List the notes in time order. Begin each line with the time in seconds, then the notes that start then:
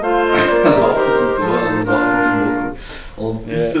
0.00 A3 F4 C5 F5
0.25 D#5
0.47 A#3 D5
0.72 G4 A#4
0.82 G#4
0.92 D#3 G4 C5
1.40 F3 F4 A4
1.62 D#4
1.83 A#2 D4 F4 A#4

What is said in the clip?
einen Haufen zum Tor und einen Haufen zum Machen. Und bis Ja.